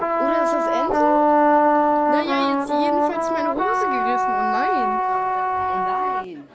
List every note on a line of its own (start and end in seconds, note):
0.00 0.90 E4
0.91 2.25 D4
2.25 2.67 C#4
2.67 3.11 D4
3.11 3.56 E4
3.58 6.24 F#4